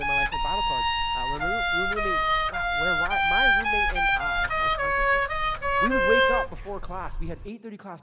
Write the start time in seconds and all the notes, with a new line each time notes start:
0.00 G#5
0.31 A#5
1.39 F5
1.95 D#5
2.53 F5
3.09 G5
3.63 G#5
3.95 G5
4.19 F5
4.49 D#5
4.77 C#5
5.28 D#5
5.61 C#5
5.90 C5